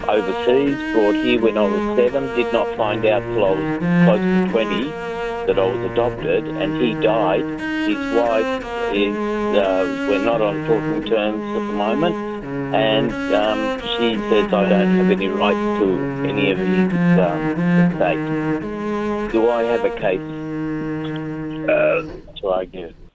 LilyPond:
\new Staff \with { instrumentName = "cello" } { \time 4/4 \tempo 4 = 87 ais4 dis'4 gis4 ais4 | ais,4 dis8 f8 fis8 gis8 ais4 | ais,4 dis2 dis'8 cis'8 | c'8 ais8 gis4 cis'4 dis4 |
gis2 cis4 cis'8 c'8 | ais8 gis8 fis4 gis4 cis4 | fis8 f8 dis8 f8 dis4 gis4 | ais4 dis2. | }